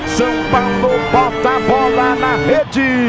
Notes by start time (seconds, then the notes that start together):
0.00 D#4 A#4 G5
0.45 G3 D4
0.87 D3 A4 F5
1.09 G#4
1.29 A3 A4 E5
1.76 C#4
2.15 D3 D4 F#5
2.38 C#4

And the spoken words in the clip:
São Paulo bota a bola na rede